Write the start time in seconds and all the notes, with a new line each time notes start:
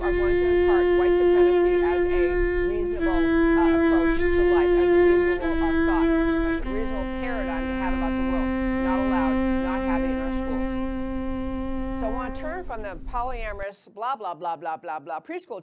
0.00 F4
2.99 E4
4.19 F4
5.42 E4
6.63 C4